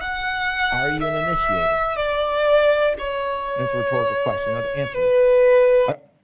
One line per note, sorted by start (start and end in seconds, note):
0.00 0.98 F#5
1.00 1.95 E5
1.95 2.94 D5
2.98 4.94 C#5
4.94 5.92 B4